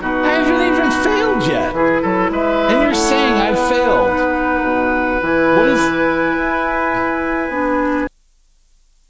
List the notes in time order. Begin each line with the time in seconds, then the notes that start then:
0.00 B2 D#4 F#4 B4
1.72 E3 E4 G#4
2.01 F#3 A4
2.30 G#3 B4 E5
2.89 A3 C#5 F#5
3.45 B3 B4
4.06 D#4
4.62 B2
5.21 E3 E4 G#5
6.37 E4
7.49 B3 D4